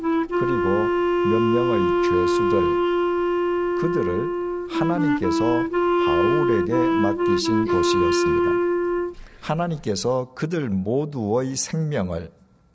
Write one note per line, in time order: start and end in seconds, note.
0.00 0.25 E4
0.29 4.71 F4
4.71 4.94 E4
4.94 5.18 D4
5.20 5.69 E4
5.70 6.68 F4
6.68 7.15 E4
7.15 7.40 F4
7.42 7.65 E4
7.65 9.13 F4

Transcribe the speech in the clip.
그리고 몇 명의 죄수들 그들을 하나님께서 바울에게 맡기신 것이었습니다. 하나님께서 그들 모두의 생명을